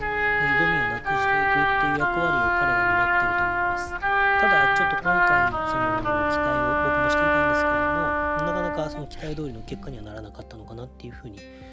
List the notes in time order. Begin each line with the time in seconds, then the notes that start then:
0.00 G#4
1.05 G4
1.99 F4
4.01 G4
5.04 F4
5.51 D#4
6.04 D4